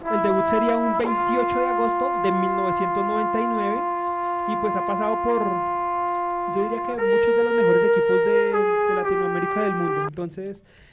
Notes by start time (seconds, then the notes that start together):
0.00 E4
1.05 F4
6.97 A#4
8.53 G#4
9.04 G4